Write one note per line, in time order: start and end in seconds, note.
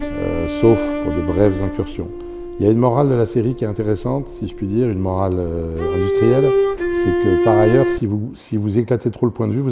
0.00 1.92 D4
1.92 5.78 F4
5.78 6.75 G4
6.79 7.98 F4